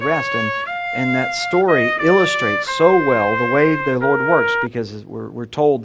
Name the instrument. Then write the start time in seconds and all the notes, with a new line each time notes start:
trumpet
0.00 C#5
0.65 F5
1.67 D#5
1.98 D5
2.66 C5
4.00 A#4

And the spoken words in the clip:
rest. And, and that story illustrates so well the way the Lord works because we're, we're told